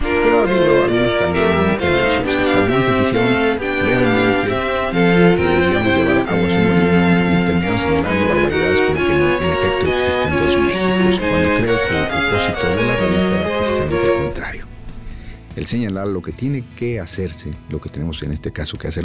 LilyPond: <<
  \new Staff \with { instrumentName = "violin" } { \time 4/4 \tempo 4 = 134 ais'4 c''4 d''4 e''4 | f''4 g''8 f''8 e''4 f''4 | g''4 f''4 e''4 f''4 | g''2 f''2~ |
f''2 gis''4 fis''4 | gis''4 ais''4 gis''2 | ais''4 gis''4 fis''4 f''4 | fis''8 gis''8 dis''2 cis''4 | }
  \new Staff \with { instrumentName = "violin" } { \time 4/4 f'2 ais'2 | c''4 g'2 a'4 | g'2. a'4 | ais'8 c''16 d''16 c''8 g'8 a'2~ |
a'4 ais'4 b'4 ais'4 | cis''2 dis''4 cis''4~ | cis''4 c''4 cis''8 dis''8 f''8 dis''8 | cis''2 c''4 ais'4 | }
  \new Staff \with { instrumentName = "viola" } { \time 4/4 d'4 f'2 g'4 | f'8 dis'8 d'4 c'2 | d'2 c'4. f'8~ | f'4 e'4 c'2~ |
c'4 cis'4 dis'8 f'8 fis'4 | f'4 fis'2 f'4 | fis'8 f'8 dis'4 ais'4 gis'4 | ais'2 gis'8 fis'8 f'4 | }
  \new Staff \with { instrumentName = "cello" } { \time 4/4 ais4 a4 ais4 a8 g8 | a4 b4 c'4 a4 | b2 c'4 f4 | c'4 c4 f2~ |
f4 ais4 gis4 dis'4 | cis'8 b8 ais4 b4 cis'4 | fis4 gis4 ais8 c'8 cis'8 c'8 | ais8 gis8 fis4 gis4 ais4 | }
>>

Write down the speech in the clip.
pero ha habido algunas también muy tendenciosas. Algunas que quisieron realmente, eh, digamos, llevar agua a su molino y terminaron señalando barbaridades como que en, en efecto existen dos Méxicos, cuando creo que el propósito de la revista era precisamente el contrario el señalar lo que tiene que hacerse, lo que tenemos en este caso que hacer